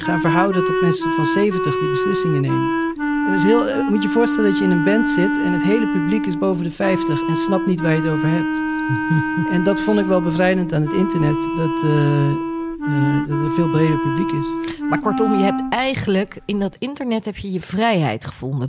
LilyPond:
\new Staff \with { instrumentName = "clarinet" } { \time 4/4 \tempo 4 = 122 dis'8 e'8 fis'4 e'4 fis'4~ | fis'4 e'4 d'4. cis'8 | d'1~ | d'4.~ d'16 e'2 dis'16~ |
dis'1~ | dis'2 e'2~ | e'2 d'4 e'4~ | e'2 d'8 c'4. | }